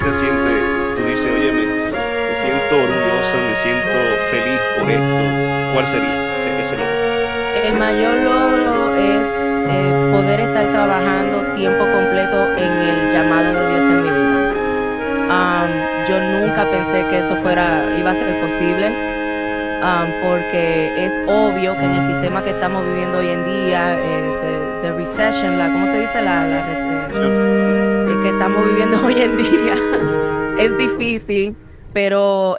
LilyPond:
<<
  \new Staff \with { instrumentName = "trumpet" } { \time 4/4 \tempo 4 = 62 cis''4 dis''4 f''4 dis''4~ | dis''4 f''2 fis''4~ | fis''4 f''2. | g''4 gis''4 f''8 g''8 gis''4~ |
gis''4 g''4 gis''2~ | gis''2 f''4 dis''4~ | dis''2 f''2 | dis''4 cis''4 b'4 ais'4 | }
  \new Staff \with { instrumentName = "clarinet" } { \time 4/4 gis'2 cis''2 | c''4 cis''2. | c''4 gis'2. | ais'4 c''4 gis'4. ais'8 |
c''4 ais'4 c''2~ | c''2 gis'2~ | gis'1 | ais'2~ ais'8 gis'4 g'8 | }
  \new Staff \with { instrumentName = "cello" } { \time 4/4 f'4 dis'4 ais'2 | gis'2. ais'4 | dis'4 cis'2.~ | cis'4 dis'4 cis'4 dis'4~ |
dis'1~ | dis'2 cis'4 c'4~ | c'2 cis'2 | ais4 dis'2. | }
  \new Staff \with { instrumentName = "double bass" } { \time 4/4 cis'4 c'4 ais8 gis8 fis4 | gis4 cis4 cis'8 c'8 ais4 | gis4 cis'4 cis4 cis'8 c'8 | ais4 gis4 cis'4 c'8 cis'8 |
dis'4 dis4 gis2~ | gis2 cis'8 cis8 gis4~ | gis2 cis'2 | g2 gis4 dis4 | }
>>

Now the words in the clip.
te sientes, tú dices, oye, me, me siento orgullosa, me siento feliz por esto, ¿cuál sería ese, ese logro? El mayor logro es eh, poder estar trabajando tiempo completo en el llamado de Dios en mi vida. Um, yo nunca pensé que eso fuera, iba a ser posible, um, porque es obvio que en el sistema que estamos viviendo hoy en día, eh, de, de, recession, la, ¿cómo se dice? La, la eh, eh, que estamos viviendo hoy en día, es difícil, pero